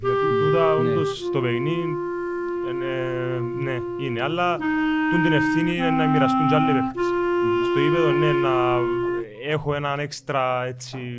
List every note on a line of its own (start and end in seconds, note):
0.02 1.16 G4
1.16 4.58 F4
4.58 5.74 D#4
5.76 6.92 C4
6.94 9.24 F4